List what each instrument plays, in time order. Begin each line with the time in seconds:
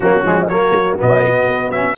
0.00 tuba F#3, trombone A#3, horn C#4, trumpet F#4
0.24 tuba F3, trombone G#3
0.47 tuba F#3, trombone A#3, horn F#4, trumpet C#5
0.98 tuba B2, trombone B3, trumpet D#5
1.47 tuba B3
1.71 trombone C#4, trumpet E5